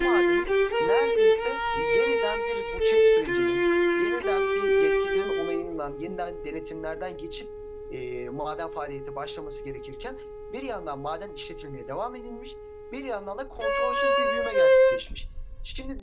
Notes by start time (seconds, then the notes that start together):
0.00 F4
0.47 G4
0.71 A#4
1.15 A4
1.38 A#4
2.78 A4
3.26 F4
4.22 G4
5.62 G#4
13.61 C#5
14.52 C5